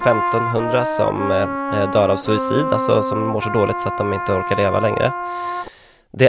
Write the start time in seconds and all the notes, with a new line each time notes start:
0.00 F4
0.58 D#4
1.15 C#4
2.24 C4
3.40 F4